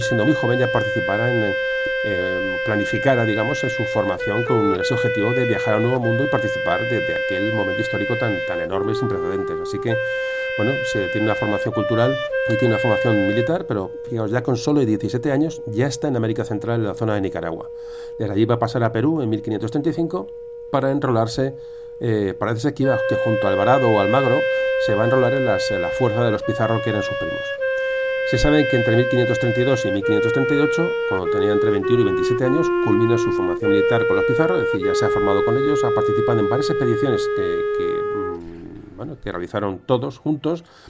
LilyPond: \new Staff \with { instrumentName = "clarinet" } { \time 4/4 \tempo 4 = 50 c''2.~ c''8 b'16 a'16 | b'4 c''2~ c''16 g'8.~ | g'16 c''4. d''8 c''4 ais'8.~ | ais'1~ |
ais'2. c''4~ | c''2 cis''4 c''4~ | c''4 ais'4 gis'8 fis'8 f'4 | ais'4 gis'2. | }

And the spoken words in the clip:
siendo muy joven, ya participara en, eh, planificara, digamos, en su formación con ese objetivo de viajar al Nuevo Mundo y participar de aquel momento histórico tan, tan enorme y sin precedentes. Así que bueno, se tiene una formación cultural y tiene una formación militar, pero fijaos, ya con solo 17 años ya está en América Central, en la zona de Nicaragua. Desde allí va a pasar a Perú en 1535 para enrolarse eh, parece que, iba, que junto a Alvarado o Almagro se va a enrolar en, las, en la fuerza de los Pizarro que eran sus primos. Se sabe que entre 1532 y 1538, cuando tenía entre 21 y 27 años, culmina su formación militar con los Pizarro, es decir, ya se ha formado con ellos, ha participado en varias expediciones que, mm, bueno, que realizaron todos juntos,